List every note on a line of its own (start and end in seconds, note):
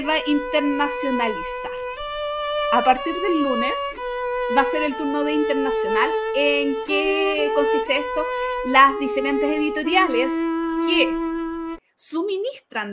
0.03 1.96 B4
1.96 2.95 D5
2.96 3.94 C#5
3.96 4.90 B4
4.90 6.86 A4
6.88 7.37 G4
7.37 7.86 A4
7.86 8.84 B4
8.87 9.83 G#4
9.83 11.79 E4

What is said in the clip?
va a internacionalizar. A partir del lunes va a ser el turno de internacional. ¿En qué consiste esto? Las diferentes editoriales que suministran